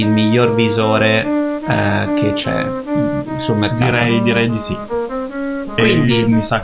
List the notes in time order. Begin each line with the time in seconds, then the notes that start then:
0.00 D#4
0.39 A#3
0.79 C4
1.23 D4
1.61 D#4
2.04 D4
2.43 C4
2.85 D4
3.25 D#4
4.06 G3
4.46 G#3
4.88 A#3
5.08 C4
5.28 C#4
5.66 G#3
6.09 A#3
6.30 D#4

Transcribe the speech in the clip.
il miglior visore eh, che c'è mm, sul mercato Direi, direi di sì. Quindi- E mi sa